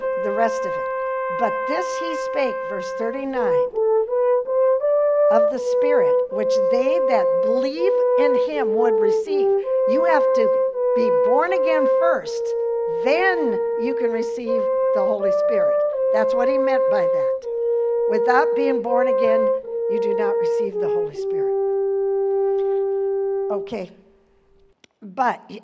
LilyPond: \new Staff \with { instrumentName = "horn" } { \time 4/4 \tempo 4 = 81 c''1~ | c''8 b'8 a'8 b'8 c''8 d''4 b'8~ | b'8 c''2 b'4 a'8~ | a'8 g'8 c''4. b'4 c''8~ |
c''8 ais'2. c''8~ | c''8 d''4 c''2 ais'8~ | ais'4. c''4 ais'4. | gis'8 g'2.~ g'8 | }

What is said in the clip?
the rest of it. But this he spake, verse 39, of the Spirit, which they that believe in him would receive. You have to be born again first, then you can receive the Holy Spirit. That's what he meant by that. Without being born again, you do not receive the Holy Spirit. Okay. But